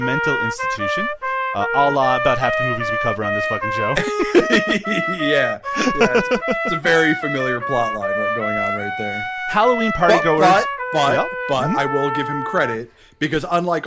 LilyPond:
\new Staff \with { instrumentName = "trumpet" } { \time 4/4 \tempo 4 = 150 ais'4. c''8 d''4 c''4 | ais'4 d''4 dis''4 d''4 | dis''4 c''4 gis'4 dis''4 | e''4 dis''4 cis''4 b'4 |
e''4 fis''4 e''8 d''8 cis''4 | d''4 e''4 fis''2 | e''4 d''4 cis''4 b'4~ | b'4 a'2. | }